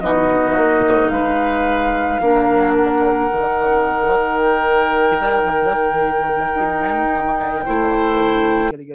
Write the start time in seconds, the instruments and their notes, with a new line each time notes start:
0.00 bassoon B3, clarinet D#4, oboe F#4, flute D#5
0.56 bassoon A#3
1.08 bassoon G#3, oboe B4, flute F5
2.20 bassoon A#3, clarinet D4, oboe A#4
2.75 flute F#5
3.30 bassoon D#3, clarinet D#4
4.37 flute G5
6.54 bassoon D#4
7.65 bassoon A3, clarinet E4, oboe C5